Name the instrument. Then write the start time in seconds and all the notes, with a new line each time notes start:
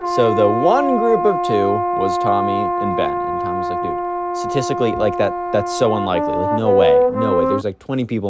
trombone
0.00 F4
6.12 D4
6.61 B3
7.12 C4